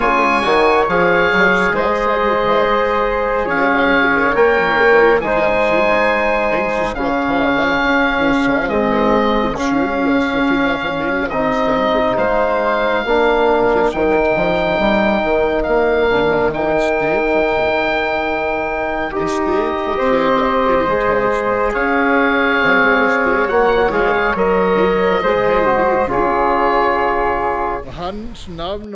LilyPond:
<<
  \new Staff \with { instrumentName = "oboe" } { \time 4/4 \tempo 4 = 69 gis''4 f''4 dis''2 | f''4 g''4 gis''2 | f''2 dis''4 f''4~ | f''4 dis''4 f''2 |
g''2 f''4 g''4~ | g''2 dis''2~ | dis''4 f''2 fis''8 f''8 | dis''2 cis''2 | }
  \new Staff \with { instrumentName = "flute" } { \time 4/4 cis''2 c''2 | cis''2 c''2 | gis'1~ | gis'2 c''4 ais'4~ |
ais'1~ | ais'2. c''4~ | c''4 cis''2.~ | cis''4 c''4 gis'2 | }
  \new Staff \with { instrumentName = "trombone" } { \time 4/4 f'8 fis'8 gis'2.~ | gis'4 ais'4 dis'2 | cis'2 gis4 cis'4~ | cis'4 dis'2 d'4 |
dis'2~ dis'8 d'8 dis'4~ | dis'2 g'2 | gis'2. fis'8 gis'8 | ais'4 gis'8 fis'8 f'2 | }
  \new Staff \with { instrumentName = "bassoon" } { \time 4/4 cis8 dis8 f8 fis8 gis2 | cis'4 ais4 gis2 | cis4 cis'4 c'4 cis'4~ | cis'4 c'4 gis4 ais4 |
dis8 f8 g8 dis8 ais4 dis4~ | dis2 dis'4 c'4 | gis4 cis'4 c'4 ais8 gis8 | fis4 gis4 cis2 | }
>>